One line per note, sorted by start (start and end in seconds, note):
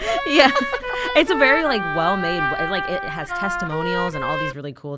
0.02 0.82 C#5
0.82 1.23 B4
1.26 1.63 A4
1.63 3.28 G4
3.28 3.69 F4
3.70 4.11 A#4
4.12 4.53 C5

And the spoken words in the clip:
yeah it's a very like well made like it has testimonials and all these really cool